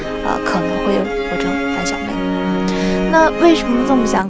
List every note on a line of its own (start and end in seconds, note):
0.00 1.06 C4
0.00 1.07 D#4
0.00 2.10 G#4
0.00 1.04 D#5
1.04 2.11 C#4
1.04 3.14 C#4
1.04 2.09 F5
2.10 3.15 F#3
2.10 3.15 A#4
2.10 4.21 D#5
3.14 4.21 G#3
3.14 4.20 C4
3.14 3.70 G#4
3.71 4.22 F#4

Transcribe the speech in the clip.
呃，可能会活成樊小妹。那为什么这么想？